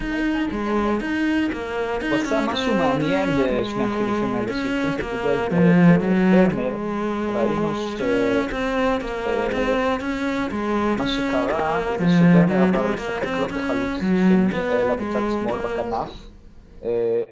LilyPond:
\new Staff \with { instrumentName = "cello" } { \time 4/4 \tempo 4 = 120 dis'4 gis4 dis'4 ais4 | dis'8 cis'8 c'4 cis'4 gis4~ | gis4 cis'4 ais4 f4 | fis4 gis2. |
cis'4 c'4 ais4 c'4 | cis'4 gis4 cis'4 ais4 | f4 fis8 gis8 ais8 c'8 cis'4 | fis4 b4 gis4 ais4 | }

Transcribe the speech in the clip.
לא השתנה יותר מדי דברים? הוא עשה משהו מעניין בשני החילופים האלה, שהכניס את אודוי ואת uh, ורנר, ראינו ש... מה שקרה זה שוורנר עבר לשחק לא כחלוץ שני, אלא בצד שמאל, בכנף. אה,